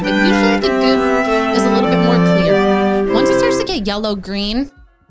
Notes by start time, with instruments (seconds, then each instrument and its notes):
0.00 cello G3, clarinet D4 B4, violin G5
0.29 violin F5
0.60 cello C4, clarinet C4 G4, violin E5
0.95 cello B3
1.25 cello A3, clarinet A4
1.53 cello G3
1.83 cello F3, violin D5
2.45 cello G3, clarinet B3 G4
3.05 cello C3, clarinet E4, violin C5